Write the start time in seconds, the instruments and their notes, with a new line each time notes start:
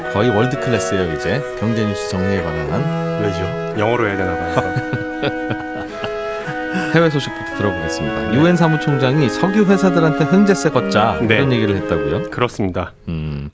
0.00 double bass B3, cello F#4, clarinet D#5 F#5
0.52 double bass A#3, clarinet C#5 E5
1.05 double bass B3, clarinet B4 D#5
1.58 double bass G#3, cello G#4
2.13 double bass B3, cello A4
2.42 cello F#4
2.66 double bass E3, cello G#4, clarinet E5
3.74 double bass B3, cello D#4, clarinet F#5
5.88 double bass G#3, cello G#4, clarinet E5
6.43 double bass B3, cello D#4, clarinet F#5
6.96 double bass E4, cello E4, clarinet G#5
7.22 double bass D#4
7.50 double bass C#4, clarinet C#5
7.79 double bass B3
8.02 double bass A3, clarinet F#5
8.56 double bass B3, cello D#4, clarinet B4
8.86 clarinet A4
9.10 double bass C4, clarinet G#4 G#5
9.64 cello C#4, double bass C#4, clarinet F5
10.68 double bass G3, clarinet A#4 D#5
10.96 cello A#3
11.23 double bass D#3, cello D#4, clarinet G#4 C#5
11.53 clarinet G4
11.76 double bass G#3, clarinet G#4 C5